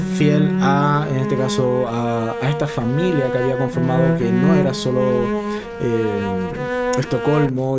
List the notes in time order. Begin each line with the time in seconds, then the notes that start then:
0.00 F#3
0.94 G#3
1.87 A#3
2.81 B3
3.73 E3
4.21 F#3
4.67 G#3
5.61 A#3
6.55 B3
7.04 A#3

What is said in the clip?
fiel a, en este caso, a, esta familia que había conformado, que no era solo eh, Estocolmo